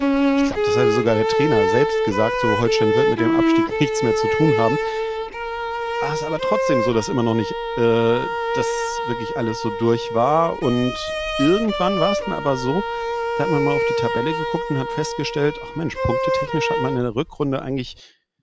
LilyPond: \new Staff \with { instrumentName = "violin" } { \time 4/4 \tempo 4 = 113 cis'4 gis'4 a'2 | b'4 a'4 e'4 a'4~ | a'2 ais'2 | c''4 ais'2.~ |
ais'1 | dis''2 d''4 ais'4~ | ais'1~ | ais'2 c''4 ais'4 | }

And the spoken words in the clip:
ich glaube, das hatte sogar der Trainer selbst gesagt, so Holstein wird mit dem Abstieg nichts mehr zu tun haben. War es aber trotzdem so, dass immer noch nicht äh, das wirklich alles so durch war. Und irgendwann war es dann aber so, da hat man mal auf die Tabelle geguckt und hat festgestellt, ach Mensch, punktetechnisch hat man in der Rückrunde eigentlich